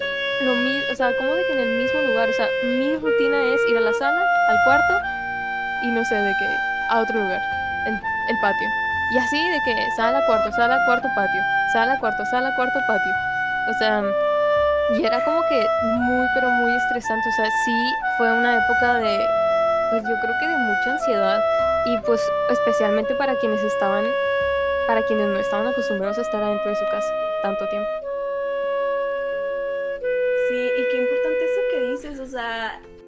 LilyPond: \new Staff \with { instrumentName = "clarinet" } { \time 4/4 \tempo 4 = 60 cis''4 c''2 ais'4 | f''4 g''2. | a''2 e''8 f''8 g''4 | fis''2 d''4 e''4 |
fis''4 a''4 fis''4 e''4 | fis''4 e''4 d''4 cis''4~ | cis''2 dis''2 | cis''2 b'2 | }